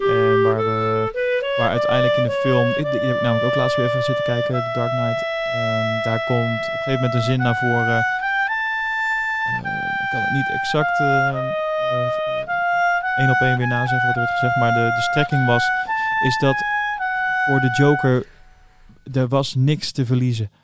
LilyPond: \new Staff \with { instrumentName = "clarinet" } { \time 4/4 \tempo 4 = 106 g'4 a'4 b'8 cis''8 d''4 | cis''4 d''2. | e''1~ | e''4 fis''4. g''8 a''4~ |
a''4 g''2 f''4 | dis''2 f''4 fis''4 | gis''8 fis''8 f''2 fis''4 | a''4 gis''4 fis''2 | }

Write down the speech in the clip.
En waar we waar uiteindelijk in de film, die, heb ik namelijk ook laatst weer even zitten kijken, The Dark Knight. Ehm, daar komt op een gegeven moment een zin naar voren. ik kan het niet exact eh, eh, één op één weer nazeggen wat er werd gezegd, maar de, de strekking was, is dat voor de Joker, er was niks te verliezen.